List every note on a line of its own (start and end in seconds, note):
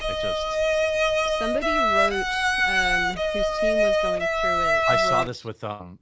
0.00 1.58 D#5
1.62 2.10 E5
2.10 3.15 F#5
3.16 4.20 D#5
4.20 5.25 E5